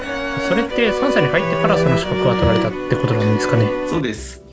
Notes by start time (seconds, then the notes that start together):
0.00 A#3 C#4 C#5 F#5
0.69 B3 F#4 B4 D5
1.35 E3 G4 C#5
1.68 D5
1.86 E5
2.00 F#3 F#4 A#4 D5
2.37 E4
2.69 B3 D4 F#4 B4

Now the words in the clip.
それって3歳に入ってからその資格は取られたってことなんですかね？そうです。